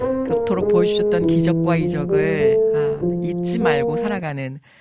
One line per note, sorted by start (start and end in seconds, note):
0.00 0.29 C4
0.29 0.59 A#3
0.60 1.20 G#3
1.21 1.79 E3
1.79 2.08 F3
2.08 2.38 G3
2.38 2.98 A3
3.01 3.59 F3
3.59 4.19 A#3